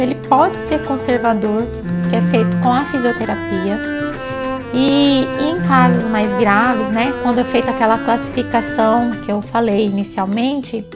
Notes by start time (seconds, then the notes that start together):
0.00 A3
1.83 F3
2.75 F4
3.22 E4
3.67 D4
4.16 C4
4.61 A#3
5.08 C4
5.57 F3
6.01 B3
6.47 C4
6.94 B3
7.39 C4
7.84 C#4
8.36 D4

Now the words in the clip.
ele pode ser conservador, que é feito com a fisioterapia. E, e em casos mais graves, né, quando é feita aquela classificação que eu falei inicialmente,